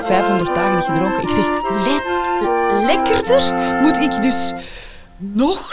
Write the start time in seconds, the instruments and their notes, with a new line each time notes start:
0.00 bassoon A3, clarinet F4, oboe C5, flute F5
0.44 bassoon B3, oboe D5, flute G5
0.83 bassoon C4, clarinet E4, oboe C5
1.04 flute A5
1.21 bassoon D4, clarinet F4, oboe D5, flute A#5
1.62 bassoon E4, clarinet G4, oboe C5
2.02 clarinet F4, bassoon F4, flute A5
2.42 bassoon A#3, oboe D5, flute G5
2.82 bassoon C4, clarinet E4, oboe C5
3.01 oboe A#4
3.21 bassoon F3, clarinet C4, oboe A4, flute F5